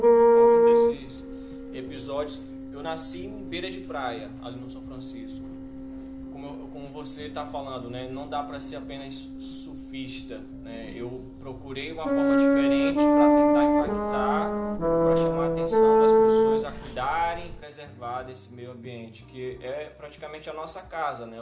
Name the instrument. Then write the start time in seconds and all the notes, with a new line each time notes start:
bassoon
0.00 A#3
0.92 C4
12.04 C#4
12.94 D4
13.85 G#3
14.77 E3
15.69 A3